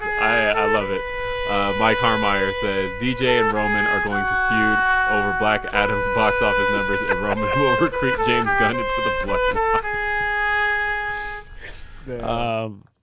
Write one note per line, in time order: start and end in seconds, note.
0.00 0.53 G#4
0.53 0.79 A4
0.79 3.25 B4
3.26 3.53 A4
3.55 4.10 G#4
4.10 5.73 F#4
5.73 7.35 B4
7.35 7.90 C5
7.92 8.17 B4
8.17 8.44 A4
8.44 8.71 G4
8.71 9.26 C5
9.27 9.54 B4
9.54 9.81 A4
9.83 11.46 G#4